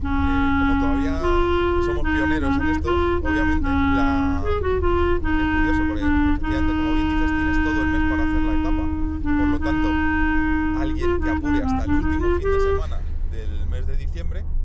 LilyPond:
\new Staff \with { instrumentName = "clarinet" } { \time 4/4 \tempo 4 = 150 cis'2. f'4~ | f'4 dis'4 cis'8 dis'8 f'4 | dis'4 cis'2 gis'8 fis'8 | f'4 dis'2 d'4 |
dis'1~ | dis'2. d'4 | dis'2.~ dis'8 f'8 | dis'8 d'8 c'8 d'8 dis'8 f'8 g'4 | }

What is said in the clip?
eh, como todavía somos pioneros en esto, obviamente, la... es curioso, porque efectivamente, como bien dices, tienes todo el mes para hacer la etapa. Por lo tanto, alguien que apure hasta el último fin de semana del mes de diciembre